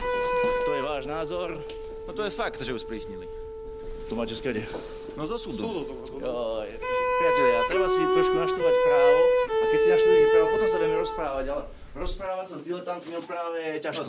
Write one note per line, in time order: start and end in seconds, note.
0.00 0.87 B4
0.87 6.82 A4
6.82 7.70 B4
7.72 8.59 F#4
8.59 9.47 B4
9.47 11.24 A4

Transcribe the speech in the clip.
To je váš názor? No to je fakt, že ju sprísnili. Tu máte skade? No zo súdu. Jo, priatelia, treba si trošku naštudovať právo a keď si naštudujete právo, potom sa vieme rozprávať, ale rozprávať sa s diletantmi o práve je ťažko.